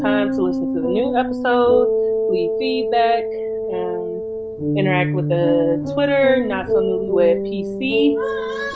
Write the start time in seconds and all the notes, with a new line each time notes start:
0.00 C4
0.81 B3
1.67 A3
4.58 D3
5.41 D4
5.84 C#4
6.21 B3
6.67 A3
7.07 G3
7.89 A3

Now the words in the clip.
time to listen to the new episode, leave feedback, and interact with the Twitter, Not So Newlywed PC.